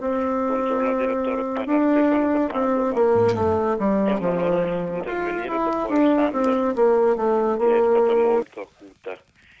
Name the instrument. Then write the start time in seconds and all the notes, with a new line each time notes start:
bassoon
0.00 C4
1.66 D4
2.53 C4
2.94 A#3
3.34 A3
3.78 G3
4.19 F3
5.06 F4
5.47 E4
5.89 D4
6.32 C4
6.75 A#3
7.16 A3
7.58 A#3